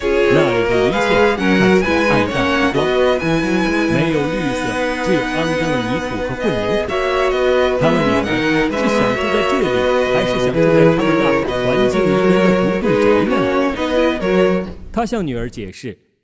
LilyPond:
<<
  \new Staff \with { instrumentName = "violin" } { \time 4/4 \tempo 4 = 131 cis''4. dis''8 f''4 fis''4 | gis''4 fis''4 dis''4 gis''4~ | gis''4 fis''2.~ | fis''2 dis''4 e''4 |
dis''4 e''4 fis''4 e''4~ | e''4 dis''2 b'4 | cis''4 dis''4 cis''2 | b'4 cis''4 dis''4 cis''4 | }
  \new Staff \with { instrumentName = "violin" } { \time 4/4 gis'4 ais'4 b'4 ais'4 | b'4 cis''4 b'2~ | b'1~ | b'2. cis''4 |
b'2 ais'4 b'4 | cis''4 b'2 gis'4 | ais'4 b'4 ais'2 | gis'4 fis'4 b'4 ais'4 | }
  \new Staff \with { instrumentName = "viola" } { \time 4/4 f'4. fis'8 gis'4 cis'8 fis'8 | e'8 dis'8 cis'4 fis'4 e'4~ | e'4 dis'2.~ | dis'2 gis'4 fis'4~ |
fis'4 b8 cis'8 dis'4 cis'8 b8 | fis'2. e'4~ | e'4 fis'2. | dis'4 cis'4 dis'8 e'8 fis'4 | }
  \new Staff \with { instrumentName = "cello" } { \time 4/4 cis'8 c'8 ais4 gis4 fis4 | gis4 ais4 b4 e8 fis8 | gis8 e8 b2.~ | b2. ais4 |
b4 gis4 dis4 gis4 | ais4 b4 b,4 e4 | dis8 cis8 b,4 fis2 | gis4 ais4 b4 fis4 | }
>>